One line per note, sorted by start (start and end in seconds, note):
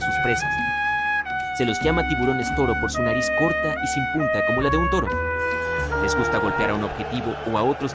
0.00 0.40 F#5
0.40 1.24 G#5
1.24 2.93 F#5
2.93 3.76 D#5
3.76 4.18 F#5
4.19 4.61 D#5
4.61 5.03 C#5
5.05 5.89 B4
5.89 6.74 A#4